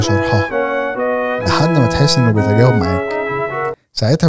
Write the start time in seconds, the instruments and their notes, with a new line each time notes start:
0.00 tuba E4, trombone E4, horn B4, trumpet G#5
0.49 tuba A#3, trombone C#4, horn C#5, trumpet F#5
0.94 tuba B3, trombone F#4, horn B4, trumpet D#5
1.40 tuba E3, trombone E4, trumpet G#5
2.34 tuba C4, trombone D#4, horn G#4, trumpet F#5
2.81 trombone C#4, tuba C#4, trumpet E5
3.09 trombone D#4
3.26 tuba C#3, trombone E4
3.49 trombone F#4, horn A#4